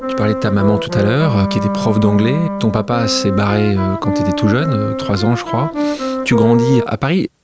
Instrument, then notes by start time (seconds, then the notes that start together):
bassoon
0.00 C4
0.56 E3
0.89 F3
1.18 G3
2.88 C4
3.45 F4
3.75 E4
4.02 D4
4.57 C4
5.14 F4
5.44 E4
5.73 D4
5.97 C4
6.30 A#3